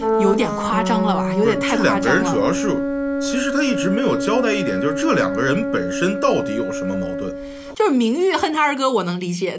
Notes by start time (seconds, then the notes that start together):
0.00 A3
0.37 G#3
0.71 F#3
1.49 C#4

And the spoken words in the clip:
有点夸张了吧？有点太夸张了。这两个人主要是，其实他一直没有交代一点，就是这两个人本身到底有什么矛盾？就是明玉恨他二哥，我能理解。